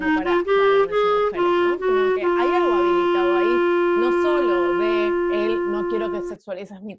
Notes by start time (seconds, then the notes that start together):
0.00 D#4
0.22 F4
0.44 G4
0.88 G#4
1.34 F4
1.78 F#4
2.19 F4